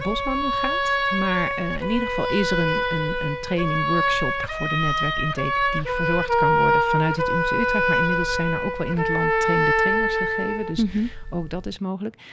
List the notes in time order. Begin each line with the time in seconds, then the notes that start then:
0.00 C#5
1.80 B4
3.57 C#5
4.48 D#5
5.36 C#5
5.85 B4
6.28 A#4
7.17 B4
8.96 A4